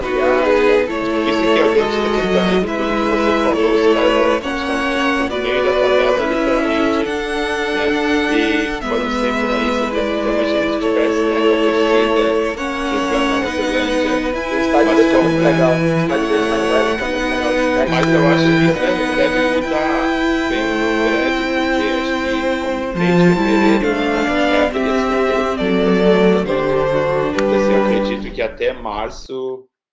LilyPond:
<<
  \new Staff \with { instrumentName = "violin" } { \time 4/4 \tempo 4 = 68 b'4 cis''4 dis''4 e''4 | cis''4 fis''4 d''4 e''4 | fis''2 e''4~ e''16 d''8.~ | d''16 cis''2 fis''4.~ fis''16~ |
fis''16 gis''2 fis''4.~ fis''16~ | fis''16 g''4 fis''4 g''4.~ g''16~ | g''2 a''4 f''4 | e''4 d''4 c''4 b'4 | }
  \new Staff \with { instrumentName = "violin" } { \time 4/4 fis'8 gis'8 a'2 b'4 | a'8 b'8 cis''4 b'4. a'8~ | a'2 b'2~ | b'16 a'2 cis''4 b'8.~ |
b'2~ b'16 cis''4 b'8.~ | b'2.~ b'16 c''8.~ | c''2.~ c''8 d''8 | g'4 a'4 g'8 fis'8 g'4 | }
  \new Staff \with { instrumentName = "viola" } { \time 4/4 dis'4 e'4 fis'4 e'4~ | e'4 cis'4 fis'4 e'4 | d'2 b4~ b16 e'8.~ | e'2~ e'16 cis'4 dis'8.~ |
dis'16 e'2. dis'8.~ | dis'16 e'4 dis'4 e'4.~ e'16~ | e'2 f'8 e'8 d'4 | c'4. a8 d'2 | }
  \new Staff \with { instrumentName = "cello" } { \time 4/4 b4 a4 gis8 fis8 gis4 | a4 ais4 b4 cis'4 | d'2 gis2~ | gis16 a2 ais4 b8.~ |
b16 e'4 e4 a4 b8.~ | b16 e4 b4 e'4 a8. | c'2 f8 g8 a8 b8 | c'4 fis4 d4 g4 | }
>>